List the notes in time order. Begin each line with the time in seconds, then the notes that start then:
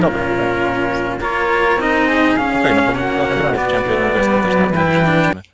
0.00 A#2 C#4 F4 A#4
1.19 A#3 F4 A#4 C#5
1.76 C4 D#4 D#5
2.07 G#4
2.36 C#4 F5
2.95 A#3 F#4 F#5
3.55 B3 D5
3.87 A3
4.14 G3 B4
4.44 F#3
4.70 E3 E4 G5
5.05 D4